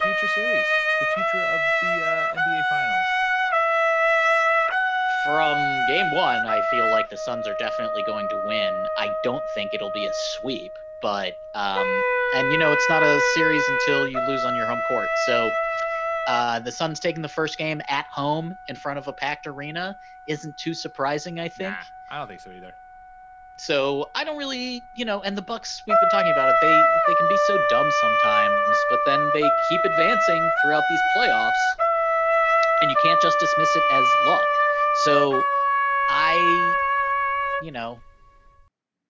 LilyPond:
\new Staff \with { instrumentName = "trumpet" } { \time 4/4 \tempo 4 = 51 dis''4 e''4 fis''4 e''4 | fis''4. e''8 dis''2~ | dis''2 b'2 | e''2 fis''2~ |
fis''1~ | fis''2 e''4 d''4~ | d''4 e''4 fis''4 e''4 | d''2 cis''2 | }